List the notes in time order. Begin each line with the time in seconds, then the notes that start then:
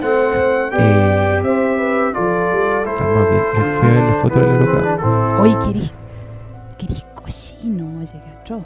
0.00 A3 C4 C5 F#5
0.70 B3 G4 D5 G5
1.42 C4 C5 E5
1.77 B4
2.13 F3 F4 A4 D5
2.51 G3
2.84 A3 E4 C5
3.56 D3 F4
3.94 D4
4.29 E3 B3 G#4 B4
4.64 C4
4.82 D4
4.97 A2 C4 E4 A4